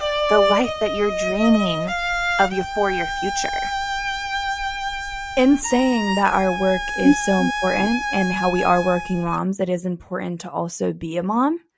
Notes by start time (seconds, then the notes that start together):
0.00 D5
0.63 D#5
1.87 F5
2.50 G5
5.63 A#5
6.25 G#5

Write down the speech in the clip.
the life that you're dreaming of your for your future. In saying that our work is so mm-hmm. important and how we are working moms, it is important to also be a mom